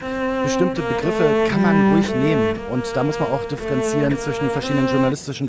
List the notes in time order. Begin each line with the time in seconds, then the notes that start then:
0.01 C4
0.76 A#3
1.01 A3
1.51 G3
2.07 A3
2.55 A#3
3.59 A3
4.12 A#3
4.62 C4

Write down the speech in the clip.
bestimmte Begriffe kann man ruhig nehmen und da muss man auch differenzieren zwischen verschiedenen journalistischen